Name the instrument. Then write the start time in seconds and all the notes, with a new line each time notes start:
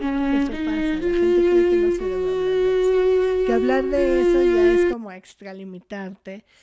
viola
0.00 C#4
0.52 D#4
1.00 F4
1.99 F#4
3.95 F4